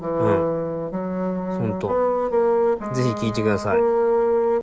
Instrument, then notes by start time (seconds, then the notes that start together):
bassoon
0.00 E3
0.91 F#3
1.86 B3
2.30 A#3
2.79 G#3
3.69 A#3